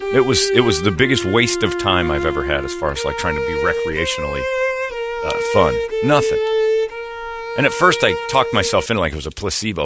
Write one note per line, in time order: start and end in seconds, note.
0.00 0.97 G4
0.98 2.94 F4
2.94 3.92 A#4
3.95 4.90 C5
4.90 5.89 A#4
5.90 6.89 A4
6.89 8.86 A#4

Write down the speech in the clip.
It was it was the biggest waste of time I've ever had as far as like trying to be recreationally uh, fun. Nothing. And at first, I talked myself into like it was a placebo.